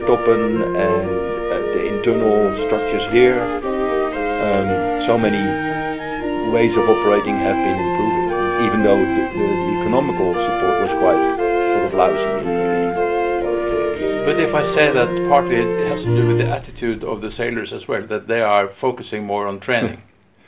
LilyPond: <<
  \new Staff \with { instrumentName = "flute" } { \time 4/4 \tempo 4 = 116 d''4 c''4 d''2 | dis''4 f''2 dis''4 | f''2 g''4. gis''8 | ais''2 g''4 a''4 |
g''2 a''2 | f''4 g''4 f''4 e''4 | f''2 d''4 dis''4 | d''8 c''2~ c''8 ais'4 | }
  \new Staff \with { instrumentName = "viola" } { \time 4/4 ais'4. a'8 ais'2~ | ais'4 c''4 ais'8 gis'8 g'4 | c''4 ais'2.~ | ais'4 d''4 c''2 |
d''4 c''2. | d''4 g'4 c''4 ais'4 | a'4 c''4 ais'2~ | ais'2 a'4 f'4 | }
  \new Staff \with { instrumentName = "viola" } { \time 4/4 f'1 | dis'2 d'4 dis'4~ | dis'4 d'4 dis'2 | f'2 e'4 f'4~ |
f'4 e'4 f'2~ | f'4 e'4 f'4 g'4 | c'4 f'2 dis'8 f'8 | g'4 f'4. dis'8 d'4 | }
  \new Staff \with { instrumentName = "tuba" } { \time 4/4 ais4 f4 ais4 gis4 | g4 a4 ais4 c'8 ais8 | gis4 ais4 dis4 dis'4 | d'4 ais4 c'4 f4 |
ais4 c'4 f2 | ais8 a8 ais4 a4 g4 | f4 a4 ais8 a8 g4 | f8 dis8 f2 ais,4 | }
>>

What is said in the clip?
Olympiatoppen and uh, the internal structures here. Um, so many ways of operating have been improving, Mm. even though the, the, the economical support was quite sort of lousy in the beginning or during the year. But if I say that partly it has to do with the attitude of the sailors as well, that they are focusing more on training.